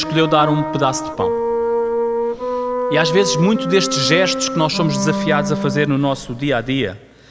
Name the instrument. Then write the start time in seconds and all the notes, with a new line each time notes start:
bassoon
0.00 D#4
1.17 A#3
2.37 B3
3.51 C4
4.72 G3